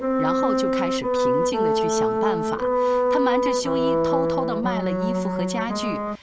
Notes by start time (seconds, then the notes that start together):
0.00 C4
1.01 B3
1.51 A3
2.58 B3
3.63 E3
4.62 F#3
5.68 G#3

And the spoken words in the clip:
然后就开始平静的去想办法。他瞒着修一，偷偷的卖了衣服和家具。